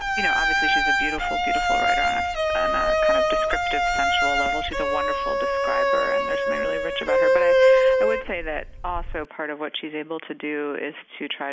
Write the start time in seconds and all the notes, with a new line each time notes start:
0.00 G5
1.19 F5
2.35 D#5
3.51 F5
4.72 C#5
7.06 C5